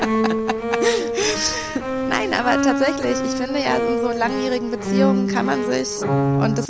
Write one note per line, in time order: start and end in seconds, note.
0.00 0.60 A3
0.60 1.20 A#3
1.23 1.80 D#4
1.80 2.40 C4
2.41 3.02 C#4
3.04 3.64 C4
3.66 4.22 A#3
4.22 4.83 G#3
4.83 5.44 G3
5.44 6.04 G#3
6.05 6.65 C#3